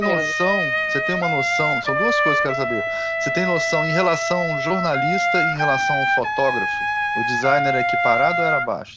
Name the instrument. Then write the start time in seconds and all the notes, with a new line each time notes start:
trumpet
0.01 D#5
1.21 F5
1.85 D5
2.48 E5
4.92 F5
5.58 G5
6.23 G#5
7.42 F5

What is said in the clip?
noção, você tem uma noção, são duas coisas que eu quero saber. Você tem noção em relação ao jornalista e em relação ao fotógrafo? O designer é equiparado ou era abaixo?